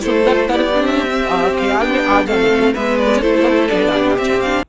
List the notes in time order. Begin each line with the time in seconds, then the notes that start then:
0.00 A3 E4 A4 C5
0.24 F4
0.47 B3 E4 G4 D5
0.73 D4
0.84 C4 E5
1.07 C4
1.58 F5
1.79 B3 D4 G5
2.26 A3 C4 A4 F5
2.73 G#3 B3 B4 E5
2.98 D5
3.19 A3 E4 A4 C5
3.68 B3 D4 D5
3.92 G4
4.17 C4 E5
4.41 D4 F5